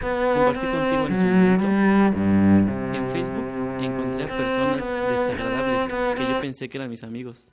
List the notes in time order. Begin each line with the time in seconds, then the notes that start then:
0.02 B3
0.54 C4
1.09 F#3
1.59 G3
2.14 G2
2.67 C3
4.28 C4
4.78 B3
5.38 C4
5.90 B3
6.16 C4